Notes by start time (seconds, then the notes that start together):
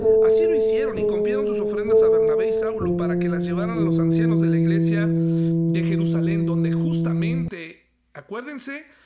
0.00 A3
0.96 G#3
1.86 A3
2.80 F3
3.72 E3